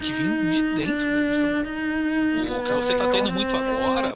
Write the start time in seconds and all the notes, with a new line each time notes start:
0.00 D#4
0.84 D4
1.64 D#4
2.47 B3
3.29 C4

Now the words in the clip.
que vir de dentro deles também. O que você está tendo muito agora,